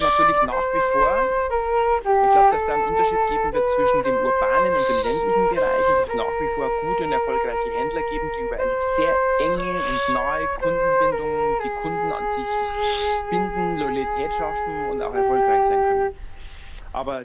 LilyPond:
\new Staff \with { instrumentName = "flute" } { \time 4/4 \tempo 4 = 119 d''4 c''2 ais'4 | g'4 a'2 b'4 | c''2 ais'4 c''4 | ais'1~ |
ais'4 c''2 cis''4~ | cis''4 c''4 ais'4 gis'4~ | gis'1~ | gis'2 g'2 | }